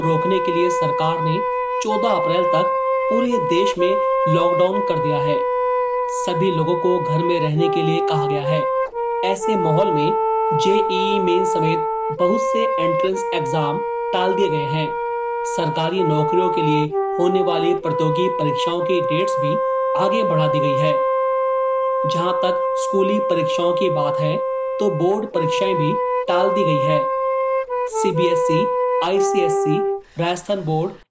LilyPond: \new Staff \with { instrumentName = "saxophone" } { \time 4/4 \tempo 4 = 64 b'2 c''4. b'8 | c''4 b'2. | g'4 c''8 ais'8 a'2~ | a'4 c''4 ais'2~ |
ais'4 a'4 g'4 b'4 | c''1~ | c''2. b'4 | c''4. b'16 a'16 b'4 g'4 | }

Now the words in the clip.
रोकने के लिए सरकार ने 14 अप्रैल तक पूरे देश में लॉकडाउन कर दिया है। सभी लोगों को घर में रहने के लिए कहा गया है। ऐसे माहौल में जेईई मेन समेत बहुत से एंट्रेंस एग्ज़ाम टाल दिए गए हैं। सरकारी नौकरियों के लिए होने वाली प्रतियोगी परीक्षाओं की डेट्स भी आगे बढ़ा दी गई है। जहाँ तक स्कूली परीक्षाओं की बात है तो बोर्ड परीक्षाएँ भी टाल दी गई है। CBSE ICSE Rajasthan board